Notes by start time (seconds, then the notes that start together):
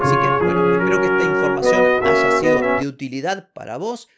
0.00 C#3 F4 G#4 C#5
0.40 F3 C#4 G#4
0.79 F#3 F#4 A#4
1.61 B3 D#5
2.01 A#3 C#4 E5
2.42 B3 D#5
2.61 C#4 E5